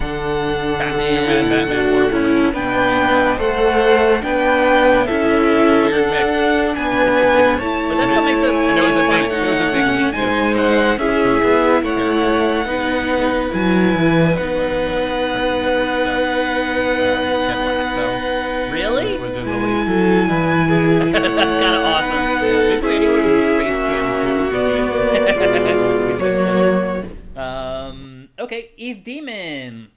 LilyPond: <<
  \new Staff \with { instrumentName = "violin" } { \time 4/4 \tempo 4 = 71 fis''2. g''4 | fis''4 g''4 e''4 fis''4 | gis''4 a''4 gis''4 fis''4 | gis''8 fis''8 e''4 fis''2 |
gis''4 fis''2.~ | fis''2. gis''4~ | gis''4 fis''2 e''4~ | e''4 d''2 cis''4 | }
  \new Staff \with { instrumentName = "violin" } { \time 4/4 a'2. b'4 | c''4 b'4 a'2 | b'4 cis''2. | c''4 gis'4 cis''4 b'4~ |
b'1~ | b'2.~ b'8 a'8 | b'8 gis'8 cis''4 b'8 a'8 gis'4 | fis'2 f'4 fis'4 | }
  \new Staff \with { instrumentName = "viola" } { \time 4/4 d'4. e'8 fis'8 e'8 d'4 | a'4 d'4 e'4 d'4~ | d'4 e'2 dis'8 cis'8 | dis'4 e'2 dis'4 |
e'4 dis'2.~ | dis'2. e'4~ | e'2 dis'4 e'4 | cis'4 b8 ais8 gis4 ais4 | }
  \new Staff \with { instrumentName = "cello" } { \time 4/4 d2 d'8 cis'8 b4 | a4 b4 cis'4 d'4 | b4 a2. | gis4 cis'8 b8 a4 b4 |
fis8 e8 b2.~ | b2. gis8 fis8 | e4 a4 b4 cis'4 | ais4 b4 b,4 fis4 | }
>>